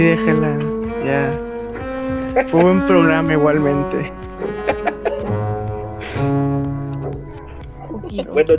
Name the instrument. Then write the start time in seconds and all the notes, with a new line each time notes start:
double bass
0.00 A3
0.87 A#3
1.78 C4
2.65 C#4
3.53 F#3
4.44 G#3
5.27 G#2
6.16 C#3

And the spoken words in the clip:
déjala. Ya. Fue un buen programa igualmente. bueno,